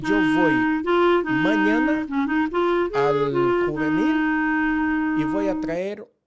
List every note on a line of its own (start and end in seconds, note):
0.02 0.84 D#4
0.84 1.23 F4
1.23 2.06 D#4
2.08 2.26 C#4
2.26 2.47 D#4
2.51 2.90 F4
2.90 3.31 G#4
3.31 3.72 F4
3.73 5.76 D#4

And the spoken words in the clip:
yo voy mañana al juvenil y voy a traer